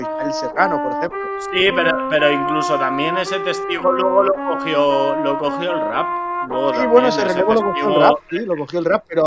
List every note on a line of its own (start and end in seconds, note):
0.00 0.54 D#4
0.55 1.09 D4
1.12 1.66 G4
1.66 2.17 C4
2.17 3.25 F4
3.25 3.79 G4
3.79 4.33 C4
4.34 4.88 C#4
4.89 5.43 D#4
5.44 5.67 C#4
5.67 5.94 D#4
5.94 6.48 F4
6.52 7.59 D#4
7.59 8.13 F4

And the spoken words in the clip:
Ismael Serrano, por ejemplo. Sí, pero, pero incluso también ese testigo luego lo cogió, lo cogió el rap. Luego Sí, bueno, ese ese relevo lo cogió el rap, sí, lo cogió el rap, pero